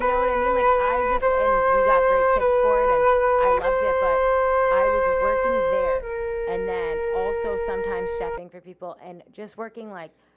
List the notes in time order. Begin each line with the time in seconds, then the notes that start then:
0.00 B4
1.21 C5
2.39 B4
3.63 C5
6.01 A#4